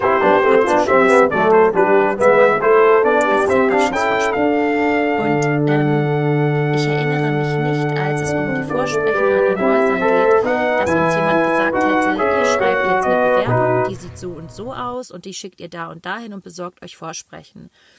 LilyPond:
<<
  \new Staff \with { instrumentName = "trumpet" } { \time 4/4 \tempo 4 = 138 c''2 e''4 d''8 c''8 | b'4 e''4 c''4 d''4 | e''8 f''8 g''4 f''2~ | f''4 fis''2.~ |
fis''1 | d''2 e''2 | fis''4 gis''2 fis''4 | e''4 fis''4 dis''4 b'4 | }
  \new Staff \with { instrumentName = "horn" } { \time 4/4 g'4. f'8 g'4 a'4 | g'4 b'4 a'4. g'8~ | g'4 a'2.~ | a'1~ |
a'1 | g'8 a'8 b'4 g'4 c''4 | b'1 | cis''2 b'4 fis'4 | }
  \new Staff \with { instrumentName = "trombone" } { \time 4/4 e'8 d'8 c'8 d'8 c'8 b8 a4 | d'4 b4 e'4 d'4 | c'8 d'8 e'4 d'2~ | d'1~ |
d'1~ | d'4 g'4 e'4 a'4 | dis'4 e'2 fis'4 | gis'4 fis'2 dis'4 | }
  \new Staff \with { instrumentName = "tuba" } { \time 4/4 c'8 b8 a8 b8 c'4 fis4 | g4 gis4 a4 b4 | c'4 cis'4 d'2 | d1~ |
d2. d'8 c'8 | b8 a8 g4 c'4. a8 | b4 e4 e'4 dis'4 | cis'8 b8 ais8 fis8 b4 b,4 | }
>>